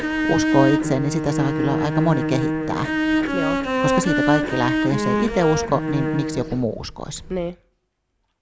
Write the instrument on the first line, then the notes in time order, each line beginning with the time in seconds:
cello
0.00 D#4
0.83 D#3
2.84 D#4
3.26 C#4
3.64 C4
4.04 D4
4.49 D#4
4.91 G#3
5.28 A#3
5.68 D#3